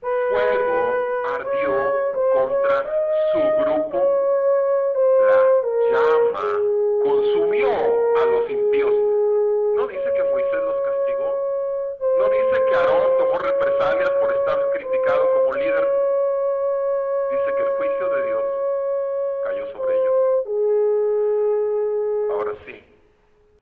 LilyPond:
\new Staff \with { instrumentName = "horn" } { \time 4/4 \tempo 4 = 85 b'2 cis''4 c''8 cis''8 | dis''4. cis''4. c''4 | ais'4 gis'2 ais'4 | gis'2 cis''2~ |
cis''4 c''2 cis''4~ | cis''4 c''4 cis''2~ | cis''1 | c''4 gis'2. | }